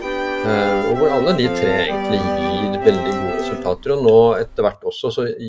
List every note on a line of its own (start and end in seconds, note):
0.00 0.93 B3
0.00 0.96 D4
0.00 1.40 G4
0.00 0.47 G5
0.47 0.94 F5
0.94 1.41 C4
0.94 1.87 C4
0.94 1.40 E5
1.42 1.87 F3
1.42 1.86 A4
1.42 1.88 F5
1.86 2.81 G3
1.86 2.79 B3
1.86 3.72 G4
1.86 2.81 D5
2.79 3.74 C3
2.79 3.26 C4
2.79 3.74 E5
3.28 3.75 B3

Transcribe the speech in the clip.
Uh, og hvor alle de tre egentlig gir veldig gode resultater. Og nå etter hvert også så